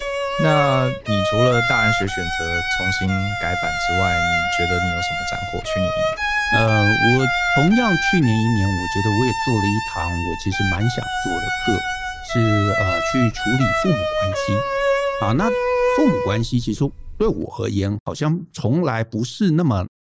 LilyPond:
\new Staff \with { instrumentName = "violin" } { \time 4/4 \tempo 4 = 117 cis''2 dis''4 f''4 | fis''2 f''2~ | f''2. dis''4 | gis''4 g''4 f''4 g''4 |
a''1~ | a''8 g''8 fis''2. | e''2 fis''8 e''8 dis''4 | cis''2 b'2 | }